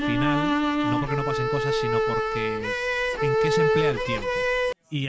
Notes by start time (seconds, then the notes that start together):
0.00 D4
1.07 A4
2.63 B4
3.16 A4
3.96 B4
4.06 C5
4.21 B4